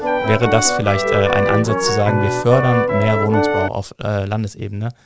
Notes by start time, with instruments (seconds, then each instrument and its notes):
0.00 tuba B3, trombone D4, horn B4, trumpet G5
0.23 tuba C#4, trombone E4
0.40 tuba D4, trombone F#4, horn A4, trumpet F#5
0.64 tuba B3, horn D5
0.83 tuba G3, trombone G4, horn B4, trumpet E5
1.04 tuba A3
1.24 tuba B3, trombone F#4, trumpet D5
1.44 tuba E3, trombone G4
1.64 tuba F#3, trombone C#4, horn A#4, trumpet C#5
1.85 trombone F#4
2.04 tuba B2, trombone D4, horn F#4, trumpet B4
2.48 tuba B3, trombone F#4, horn B4, trumpet D5
2.87 tuba C#4, trombone E4, trumpet E5
3.09 horn A4
3.30 trombone D4, tuba D4, trumpet F#5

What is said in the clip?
Wäre das vielleicht äh, ein Ansatz zu sagen, wir fördern mehr Wohnungsbau auf äh, Landesebene,